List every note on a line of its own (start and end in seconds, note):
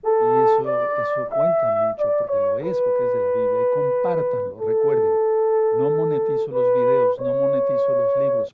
0.03 0.65 A4
0.65 1.30 D5
1.31 1.96 E5
1.98 2.28 D5
2.28 2.60 C#5
2.62 4.57 B4
4.57 6.51 A4
6.51 7.16 B4
7.18 8.48 C#5